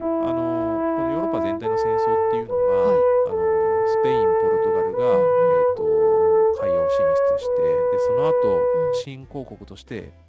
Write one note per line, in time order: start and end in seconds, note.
0.00 1.62 E4
1.62 2.44 A4
2.48 3.29 B4
3.29 4.93 A4
4.93 5.75 B4
5.76 6.56 A4
6.56 7.39 C#5
7.41 9.05 B4